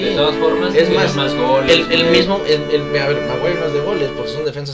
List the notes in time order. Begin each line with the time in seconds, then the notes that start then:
0.00 A3 C#4 E4 A4
0.58 G3
0.77 F#3 A3 A4 D5
1.12 D3 D4 G4
1.32 F#4
1.50 A3 G4 E5
1.87 A2 C#4 E4
2.24 D3 A3 F#4 D5